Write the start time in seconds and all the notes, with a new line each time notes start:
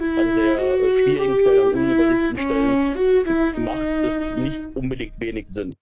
0.00 E4
0.58 F#4
1.18 G4
1.74 E4
2.36 C#4
2.95 F#4
3.24 E4
3.53 D#4